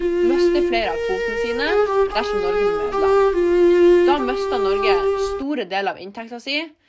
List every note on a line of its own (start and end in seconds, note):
0.00 0.82 F4
0.83 1.66 A#4
1.66 1.86 G#4
1.86 2.07 G4
2.11 2.91 G#4
2.91 3.33 G4
3.33 4.16 F4
4.17 5.42 G4